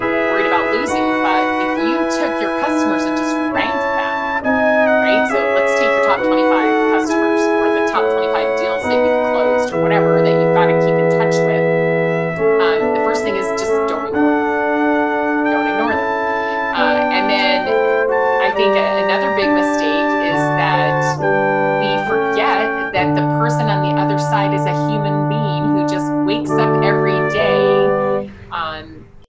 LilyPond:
<<
  \new Staff \with { instrumentName = "trumpet" } { \time 4/4 \tempo 4 = 68 e''4 fis''4 gis''2 | a''4 gis''8 fis''8 e''4 fis''4 | gis''4 fis''2 e''4~ | e''1 |
fis''4. g''8 a''4 g''4~ | g''8 a''8 ais''4 a''2 | g''2 fis''2~ | fis''2 d''2 | }
  \new Staff \with { instrumentName = "horn" } { \time 4/4 b'1 | cis''4 dis''4 cis''4 b'8 a'8 | gis'4 cis''4 b'4 gis'4~ | gis'2 a'2~ |
a'2. d''4 | c''4 d''2~ d''8 c''8 | b'4 a'2.~ | a'2 fis'4 g'4 | }
  \new Staff \with { instrumentName = "trombone" } { \time 4/4 gis'4 fis'4 e'2~ | e'4 dis'4 gis'4 fis'4 | e'2 dis'4 b4~ | b2 cis'8 d'8 e'8 cis'8 |
d'2 e'4 d'4 | e'8 fis'8 g'2 fis'4 | d'4 cis'4 d'2~ | d'2 a4 b4 | }
  \new Staff \with { instrumentName = "tuba" } { \time 4/4 e'4 dis'4 e'4 dis'4 | cis'4 c'4 cis'4 dis'4 | e'4 a4 b4 e4~ | e2 a8 b8 cis'8 a8 |
d'2 cis'4 b4 | a4 g4 d'4 d4 | g4 a4 d2~ | d4 d'4 d4 g4 | }
>>